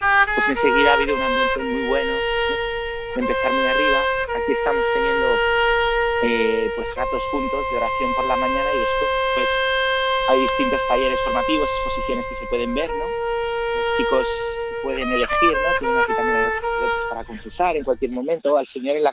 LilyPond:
\new Staff \with { instrumentName = "oboe" } { \time 4/4 \tempo 4 = 112 g'8 gis'8 ais'4 c''4 ais'4~ | ais'2 c''2 | ais'1~ | ais'4 c''2.~ |
c''1~ | c''1 | ais'1 | dis''8 d''8 c''8 ais'8 a'4 ais'4 | }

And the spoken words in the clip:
pues enseguida ha habido un ambiente muy bueno, ¿eh? de empezar muy arriba. Aquí estamos teniendo eh, pues ratos juntos de oración por la mañana y después pues, hay distintos talleres formativos, exposiciones que se pueden ver, ¿no? los chicos pueden elegir, ¿no? Tienen aquí también a los sacerdotes para confesar en cualquier momento, al Señor en la